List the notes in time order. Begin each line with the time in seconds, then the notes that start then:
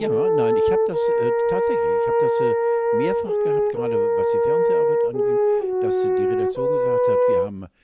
0.00 A4
0.92 A#4
3.26 G#4
3.75 A#4
5.13 G#4
5.60 F#4
6.55 B4